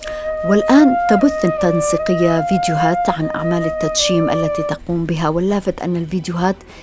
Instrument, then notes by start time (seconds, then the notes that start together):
flute
0.00 D#5
0.79 F5
1.19 D#5
1.57 D5
1.97 D#5
2.37 F5
3.18 D#5
3.98 D5